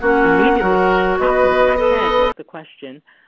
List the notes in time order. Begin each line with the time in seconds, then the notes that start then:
0.00 A#3 C#4 F#4 F#5
0.59 F#3 F#4 A#4
1.19 B3 B4 D#5
1.76 A4 B4 D#5